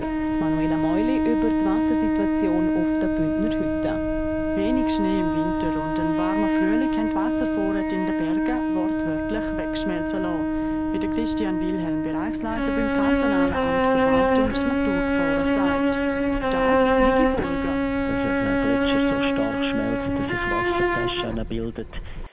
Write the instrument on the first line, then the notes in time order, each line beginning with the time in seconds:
cello
0.00 D#4
12.56 C#4
13.53 C4
14.50 C#4
16.41 C4
17.42 C#4
20.29 F4